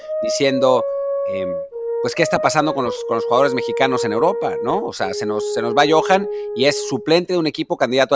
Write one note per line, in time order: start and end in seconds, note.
0.00 0.41 D#5
0.41 1.68 C#5
1.71 2.13 A#4
2.14 2.56 D#5
2.58 2.76 C#5
2.76 2.95 B4
2.95 4.96 A#4
4.99 7.10 G#4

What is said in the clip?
diciendo, em, pues, ¿qué está pasando con los, con los jugadores mexicanos en Europa, ¿no? O sea, se nos, se nos va Johan y es suplente de un equipo candidato